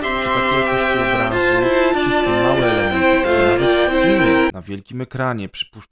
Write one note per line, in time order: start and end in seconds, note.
0.00 1.31 C4
0.00 1.29 G4
0.00 1.29 E5
0.00 0.66 C6
0.66 1.30 G5
1.29 1.62 F4
1.29 2.92 F4
1.29 1.94 C5
1.29 2.60 A5
1.62 1.93 E4
1.93 2.24 D4
1.93 2.91 D5
2.24 2.56 C4
2.60 2.90 A#3
2.60 3.24 G5
2.90 3.23 C4
2.90 3.24 E4
2.90 3.58 C5
3.24 3.55 A3
3.24 3.89 F4
3.24 3.56 F5
3.55 3.87 A#3
3.55 3.91 D5
3.55 4.50 G5
3.87 4.50 C4
3.87 4.50 E4
3.87 4.19 C5
4.19 4.50 A#4